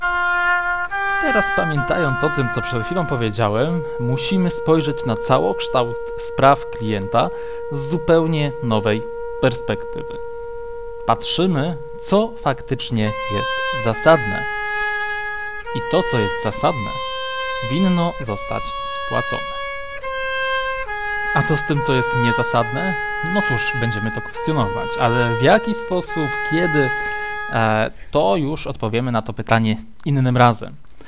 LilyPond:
\new Staff \with { instrumentName = "oboe" } { \time 4/4 \tempo 4 = 69 f'4 g'4 f'2 | ais'1~ | ais'1~ | ais'2. c''4 |
gis'2 ais'4 c''4~ | c''4 cis''2 c''4 | gis'4 ais'4 gis'2 | ais'2 gis'2 | }